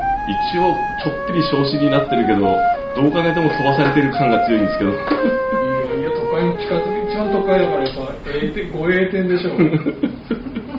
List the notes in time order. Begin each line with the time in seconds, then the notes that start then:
0.00 G5
0.15 G#5
1.00 C#5
1.71 D#5
2.07 F5
2.20 F#5
2.42 F5
2.73 C#5
3.10 G#5
4.13 F5
4.48 D#5
4.83 C#5
5.17 C5
5.87 A#4
6.53 G#4
7.24 G4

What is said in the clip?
一応ちょっぴり昇進になってるけどどう考えても飛ばされてる感が強いんですけど 都会に近づき一番都会だからやっぱ A 点護衛店でしょう。